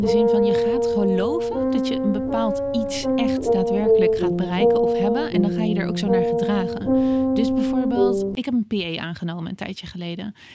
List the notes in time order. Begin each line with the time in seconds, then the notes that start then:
0.02 A#3
1.53 C4
2.28 C#4
3.02 C4
3.45 A#3
3.81 A3
4.19 F3
4.58 A#3
5.32 F3
6.07 A#3
6.86 C4
7.95 G3